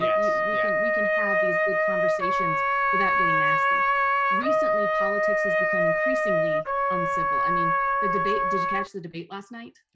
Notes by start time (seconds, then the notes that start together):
0.00 D#5
2.20 C#5
4.42 D#5
6.66 C#5